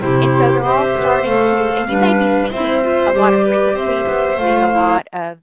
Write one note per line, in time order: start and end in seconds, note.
0.00 0.64 C3
0.00 0.62 E4
0.00 0.62 G4
0.00 0.63 C5
0.62 0.95 C4
0.62 1.25 G4
0.62 1.87 C5
0.62 1.24 E5
0.97 1.24 B3
1.24 1.87 A3
1.24 1.89 A4
1.24 2.49 F5
1.88 2.50 G3
1.88 2.52 D4
1.88 2.51 B4
2.51 3.12 C4
2.51 2.82 E4
2.51 3.44 C5
2.51 3.13 E5
2.82 3.12 F4
3.12 3.73 G3
3.12 4.37 G4
3.12 3.77 D5
3.44 3.74 B4
3.73 4.04 C4
3.73 4.98 C5
3.73 4.38 E5
4.07 4.37 B3
4.37 4.98 A3
4.37 4.70 F4
4.37 4.98 F5
4.70 4.98 E4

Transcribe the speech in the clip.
and so they're all starting to. And you may be seeing a lot of frequencies if you're seeing a lot of